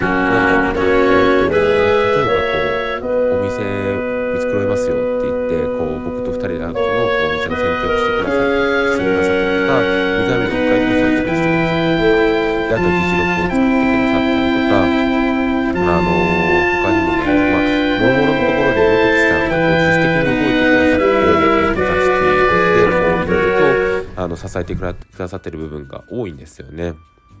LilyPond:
<<
  \new Staff \with { instrumentName = "oboe" } { \time 4/4 \tempo 4 = 80 fis'4 cis''4 e''2 | dis''1~ | dis''4 cis''4 dis''4 f''4 | fis''2. g''4~ |
g''4 a''4 g''2~ | g''4 a''2 g''4~ | g''4 a''4 g''4 fis''4 | e''4 d''2 cis''4 | }
  \new Staff \with { instrumentName = "clarinet" } { \time 4/4 cis'4 fis'4 b'4 cis''4 | b'1~ | b'4 cis''4 b'8 ais'8 gis'4 | ais'2 b'2 |
c''1~ | c''2. b'4 | c''2 b'2~ | b'8 ais'8 b'2 ais'4 | }
  \new Staff \with { instrumentName = "cello" } { \time 4/4 ais4 cis'4 gis'4 fis'4~ | fis'1~ | fis'2. cis'4~ | cis'2 dis'4 e'4~ |
e'4 f'4 e'2~ | e'4 f'2. | e'2. dis'4 | e'4 fis'4 gis'8 b8 fis'4 | }
  \new Staff \with { instrumentName = "tuba" } { \time 4/4 fis4 ais4 gis4 ais4 | b1~ | b4 ais4 b4 cis'4 | fis2 b4 e4 |
a4 f4 c'2~ | c'4 f4 f'8 e'8 d'4 | c'8 b8 a4 e4 b4 | g4 fis4 f4 fis4 | }
>>